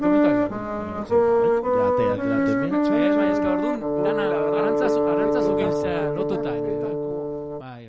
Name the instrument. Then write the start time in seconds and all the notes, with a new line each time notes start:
bassoon
0.00 D4
0.49 G#3
1.09 A#3
1.61 B3
2.15 C#4
2.69 D4
3.79 D3